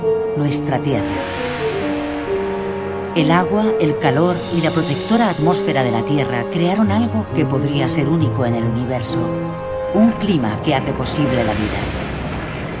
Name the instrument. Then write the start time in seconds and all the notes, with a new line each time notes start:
tuba
0.00 A3
0.44 D3
0.91 D4
1.14 C#4
1.36 B3
1.58 A3
1.70 G3
1.80 D4
2.25 G3
3.14 C4
3.38 A#3
3.61 A3
4.02 A#3
4.50 F3
4.93 F#3
5.40 G3
6.84 G2
7.31 C3
7.50 D3
7.74 E3
8.19 A2
8.62 B2
9.08 E3